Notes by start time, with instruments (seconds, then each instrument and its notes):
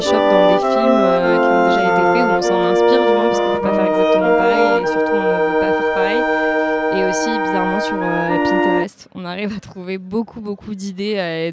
0.00 bassoon B3, horn D4, saxophone G4, clarinet D5
0.61 bassoon C4, horn C4, clarinet E5
1.20 bassoon A3, saxophone F4, clarinet F5
1.80 bassoon F3, horn F4, saxophone A4
2.40 bassoon A#3, saxophone A#4, clarinet D5
3.30 bassoon G#3
3.61 bassoon G3, horn D#4, clarinet D#5
3.89 bassoon D#3
4.20 bassoon A#3, clarinet F5
4.49 horn D4
4.80 bassoon D#3, horn D#4, clarinet G5
7.20 bassoon D#4
7.99 clarinet G#5
8.27 bassoon D4, horn F4, clarinet A#5